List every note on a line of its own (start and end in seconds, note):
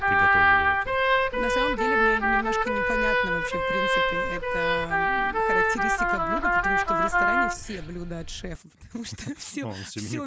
0.00 0.85 G4
0.85 1.30 C5
1.32 1.76 B4
1.77 2.20 A4
2.20 2.42 G4
2.43 2.65 A4
2.65 3.50 B4
3.50 4.39 C5
4.41 4.86 B4
4.89 5.33 G4
5.33 5.77 A4
5.77 5.98 G4
5.98 6.17 F4
6.17 6.39 E4
6.42 6.62 F4
6.62 6.84 G4
6.86 7.08 E4
7.11 7.55 F4